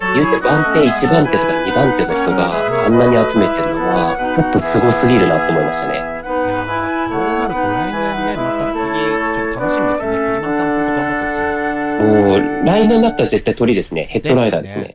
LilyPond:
<<
  \new Staff \with { instrumentName = "flute" } { \time 4/4 \tempo 4 = 144 cis''4 dis''4 e''8 fis''8 gis''4 | fis''2 e''4 dis''4 | e''4 fis''2 e''4~ | e''2. fis''4 |
gis''4 fis''2 gis''8 fis''8 | e''4 cis''2 d''4 | e''4 fis''2.~ | fis''1 | }
  \new Staff \with { instrumentName = "oboe" } { \time 4/4 a'8 gis'8 fis'4 gis'8 a'8 b'4~ | b'4 cis''8 ais'8 b'8 cis''8 b'4~ | b'4 a'8 b'16 cis''16 b'8 fis'8 gis'4~ | gis'2. b'4~ |
b'4 cis''4 b'2~ | b'4 a'2 fis'4 | a'1~ | a'1 | }
  \new Staff \with { instrumentName = "clarinet" } { \time 4/4 fis'8 e'8 dis'8 cis'8 b4 e'4 | dis'4 cis'4 gis'4 fis'4 | e'2 dis'4 b4~ | b2. dis'4 |
e'2 dis'4 e'8 dis'8 | e'2. d'4 | cis'4 d'2.~ | d'1 | }
  \new Staff \with { instrumentName = "bassoon" } { \time 4/4 fis4 b8 a8 gis8 fis8 e4 | b4 ais8 fis8 gis8 ais8 b8 a8 | gis8 e8 b4 b,4 e4~ | e2. b4 |
e'4 a4 b4 e4 | gis4 a2 b4 | a4 d2.~ | d1 | }
>>